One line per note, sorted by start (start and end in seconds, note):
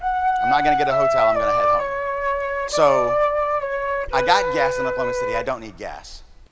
0.00 0.90 F#5
0.90 1.35 E5
1.35 1.79 D5
1.79 2.70 C#5
2.72 3.60 D5
3.60 4.06 C#5
4.10 5.47 B4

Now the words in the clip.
I'm not going to get a hotel. I'm going to head home. So I got gas in Oklahoma City. I don't need gas.